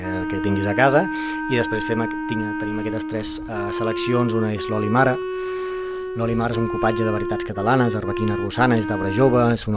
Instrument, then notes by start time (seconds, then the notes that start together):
clarinet
0.00 D#4
3.51 F4
4.52 F#4
6.49 F4
7.50 F#4
8.00 F4
8.50 D#4